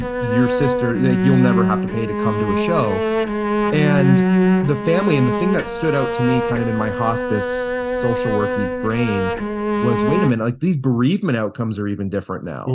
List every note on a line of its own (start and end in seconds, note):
0.00 0.94 B3
0.94 1.87 F#3
1.90 2.83 G#3
2.83 3.27 A3
3.27 3.74 G#3
3.74 4.64 F#3
4.64 5.58 G#3
5.61 6.55 A#3
6.57 8.90 B3
8.90 9.37 A#3
9.39 10.30 G#3